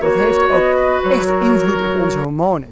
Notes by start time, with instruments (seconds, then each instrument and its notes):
0.00 bassoon A#3, clarinet F#4, oboe C#5, flute C#5
0.49 bassoon B3, flute D#5
0.75 oboe B4
1.02 bassoon F#3, flute C#5
1.26 oboe A#4